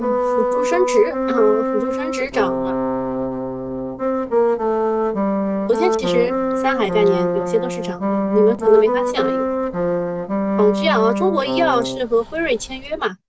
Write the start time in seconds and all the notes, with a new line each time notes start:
0.00 B3
1.11 C4
2.31 C3
3.97 C4
4.30 A#3
4.57 A3
5.14 G3
5.70 A3
6.02 F3
6.27 C4
6.87 F3
7.99 G3
8.60 A3
8.84 B3
9.15 C4
9.72 F3
10.27 G3
11.43 C3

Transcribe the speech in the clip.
辅助升值啊，辅助升值涨了。昨天其实三海概念有些都是涨的，你们可能没发现而已。仿制药啊，中国医药是和辉瑞签约嘛？